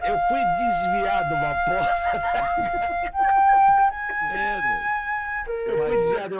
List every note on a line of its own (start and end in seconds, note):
0.00 3.12 F5
3.12 3.90 G5
3.90 5.46 G#5
5.47 6.18 A#4